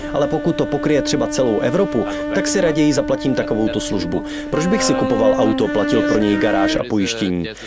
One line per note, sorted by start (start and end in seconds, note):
0.00 4.52 D4
4.52 5.64 C4
5.64 6.21 D4
6.21 6.77 D#4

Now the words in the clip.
Ale pokud to pokryje třeba celou Evropu, tak si raději zaplatím takovouto službu. Proč bych si kupoval auto, platil pro něj garáž a pojištění?